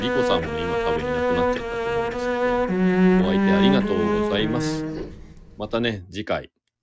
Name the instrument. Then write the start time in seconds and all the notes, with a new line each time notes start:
cello
0.00 B3
0.44 A#3
0.99 B3
1.57 A#3
2.11 B3
2.68 F#3
3.24 G3
3.82 G#3
4.40 D#3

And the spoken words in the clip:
リコさんもね、今多分いなくなっちゃったと思うんですけど、お相手ありがとうございます。またね、次回